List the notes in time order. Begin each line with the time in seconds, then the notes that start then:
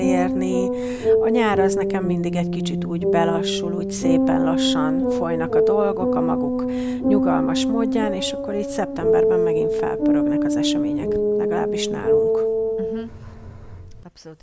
0.00 C4
0.50 B3
1.02 A3
1.53 G3
2.02 F3
3.01 G3
4.01 C4
5.01 B3
5.50 A3
6.00 B3
7.02 C4
7.99 C#4
9.01 A3
9.99 D4
11.01 G#3
12.02 A3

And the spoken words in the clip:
érni. A nyár az nekem mindig egy kicsit úgy belassul, úgy szépen lassan folynak a dolgok a maguk nyugalmas módján, és akkor így szeptemberben megint felpörögnek az események, legalábbis nálunk. Uh-huh. Abszolút